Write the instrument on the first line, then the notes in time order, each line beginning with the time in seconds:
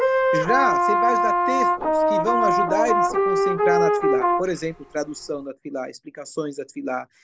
trombone
0.00 C5
0.46 F4
1.83 D#4
2.26 F4
2.68 D#4
2.87 F4
3.13 G4
3.58 G#4
4.00 G4
4.21 F4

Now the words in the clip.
Já, se ele vai usar textos que vão ajudar ele a se concentrar na Tfilá, por exemplo, tradução da Tfilá, explicações da Tfilá,